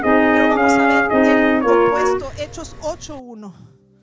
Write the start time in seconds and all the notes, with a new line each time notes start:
0.00 C4 D#4 G#4 D#5
0.54 C#4 F5
1.09 C4 D#4 D#5
1.60 A#3 F4 A#4 C#5
1.93 F#4